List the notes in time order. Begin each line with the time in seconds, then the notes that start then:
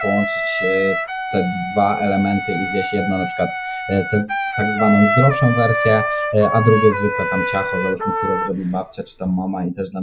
0.00 E5
1.07 F#5
4.28 G5
4.53 F#5
4.79 E5
5.29 D5
6.40 C#5
6.91 B4
8.00 A4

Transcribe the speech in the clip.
połączyć te dwa elementy i zjeść jedno na przykład e, z- tak zwaną zdrowszą wersję, e, a drugie zwykłe tam ciacho, załóżmy, które zrobi babcia czy tam mama i też dla